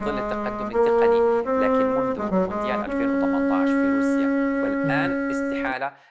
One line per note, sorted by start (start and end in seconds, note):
0.00 0.71 G#3
0.72 1.44 A#3
1.44 2.15 C4
2.17 2.30 G#3
2.30 2.48 F#3
2.49 2.84 G#3
2.85 5.71 C#4